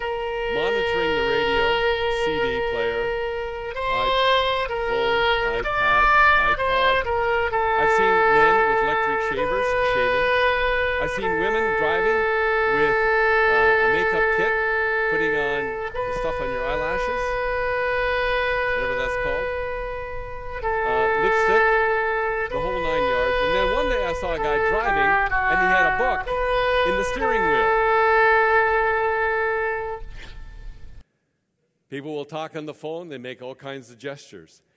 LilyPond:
\new Staff \with { instrumentName = "oboe" } { \time 4/4 \tempo 4 = 64 ais'1 | c''4 ais'4 d''4 c''8 ais'8 | a'2 b'2 | a'1~ |
a'4 b'2.~ | b'2 a'2 | b'2 a'8 g'8 fis'4 | b'4 a'2. | }